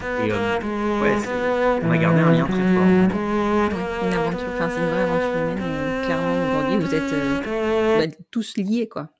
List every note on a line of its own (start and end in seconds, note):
0.00 0.30 B3
0.30 0.61 A#3
0.62 1.24 G#3
1.25 1.81 B3
1.81 2.43 E3
2.47 3.09 F#3
3.12 3.71 G#3
3.71 4.32 A#3
4.32 5.56 B3
5.60 6.81 C4
6.81 7.43 C#4
7.44 8.03 A3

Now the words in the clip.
Et euh, ouais, c'est. On a gardé un lien très fort, vraiment. Ouais, une aventure. Enfin, c'est une vraie aventure humaine et où, clairement aujourd'hui vous êtes bah, tous liés quoi.